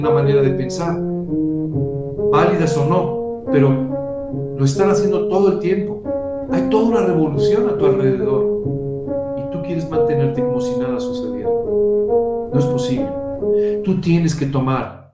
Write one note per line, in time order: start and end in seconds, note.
0.03 0.21 A#3
0.21 0.43 G#3
0.43 0.85 F#3
0.85 1.27 F3
1.27 1.70 D#3
1.73 2.17 C#3
2.17 2.59 G#3
2.59 3.46 A#3
3.46 3.89 C4
3.89 4.32 C#4
4.32 4.74 C#3
4.74 6.03 G#3
6.04 6.47 C#4
6.49 6.89 C4
6.89 7.32 A#3
7.34 7.77 G#3
7.78 8.18 G3
8.18 8.62 G#3
8.64 9.06 C#3
9.06 9.92 C#4
9.92 10.35 A#3
10.35 11.43 B3
11.43 11.65 A#3
11.65 12.08 G#3
12.08 12.51 A#3
12.52 12.95 B3
12.96 13.39 C#4
13.40 13.83 G#3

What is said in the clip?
una manera de pensar, válidas o no, pero lo están haciendo todo el tiempo. Hay toda una revolución a tu alrededor y tú quieres mantenerte como si nada sucediera. No es posible. Tú tienes que tomar